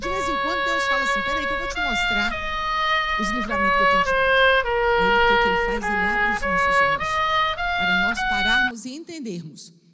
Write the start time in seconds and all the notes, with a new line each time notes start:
0.02 C#5
1.74 F5
2.30 D#5
3.49 C#5
4.05 C5
4.64 A#4
5.81 G#4
6.41 C#5
6.98 D#5
7.56 F5
8.16 F#5